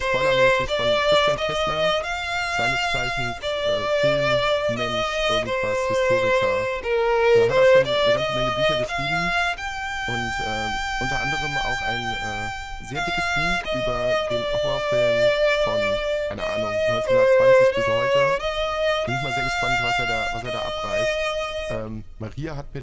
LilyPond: \new Staff \with { instrumentName = "violin" } { \time 4/4 \tempo 4 = 88 c''4 d''4 dis''4 f''4~ | f''4 d''2 dis''4 | c''2 ais'4 c''8 d''8 | dis''4 f''4 g''2~ |
g''2. f''4 | dis''4 d''2. | dis''4 c''4 cis''4 dis''4 | f''2 dis''2 | }